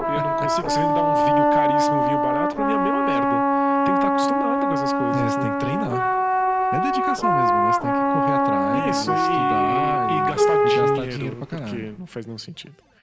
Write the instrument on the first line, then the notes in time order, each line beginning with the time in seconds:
trombone
0.00 E4
0.65 D4
2.54 C#4
5.91 F#4
7.21 F4
7.81 C#4
9.06 F#4
10.36 G#4